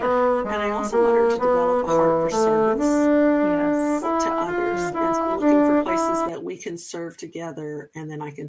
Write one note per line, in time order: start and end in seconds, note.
0.00 0.44 B3
0.44 0.90 G#3
0.91 1.37 A#3
1.38 1.84 B3
1.85 2.30 E3
2.30 2.76 A3
2.76 4.02 D4
4.02 4.46 E4
4.46 4.92 F4
4.93 5.39 E4
5.39 5.85 D4
5.85 6.29 E4